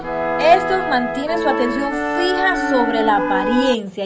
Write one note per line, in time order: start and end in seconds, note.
0.00 1.25 E3
0.00 1.27 B3
0.00 1.26 G#4
0.00 1.26 E5
1.26 1.88 A3
1.26 1.90 E4
1.26 3.13 A4
1.26 1.88 C#5
1.88 2.50 D4
1.88 3.74 D4
1.88 3.11 F#5
2.51 3.13 C#4
3.11 3.74 B3
3.11 3.74 B4
3.11 3.74 G#5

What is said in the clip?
estos mantienen su atención fija sobre la apariencia.